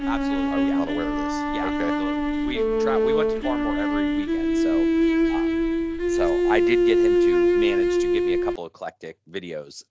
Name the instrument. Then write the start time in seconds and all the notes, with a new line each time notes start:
viola
0.00 C#4
0.87 D4
2.55 A3
3.42 D4
4.27 E4
5.98 F4